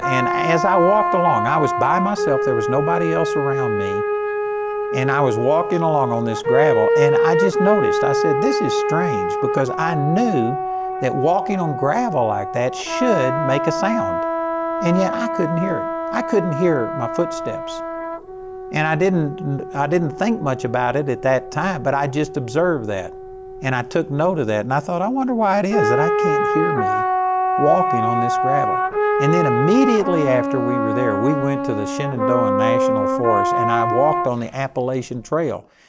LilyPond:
\new Staff \with { instrumentName = "trombone" } { \time 4/4 \tempo 4 = 56 f'2 gis'2~ | gis'2 ais'4 gis'4~ | gis'4 fis'2. | e'1~ |
e'4 fis'2.~ | fis'1 | gis'4 fis'2 gis'4 | cis'2 c'4 f'4 | }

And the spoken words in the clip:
And as I walked along, I was by myself, there was nobody else around me. And I was walking along on this gravel, and I just noticed, I said, This is strange because I knew that walking on gravel like that should make a sound. And yet I couldn't hear it. I couldn't hear my footsteps. And I didn't, I didn't think much about it at that time, but I just observed that. And I took note of that. And I thought, I wonder why it is that I can't hear me walking on this gravel. And then immediately after we were there, we went to the Shenandoah National Forest and I walked on the Appalachian Trail.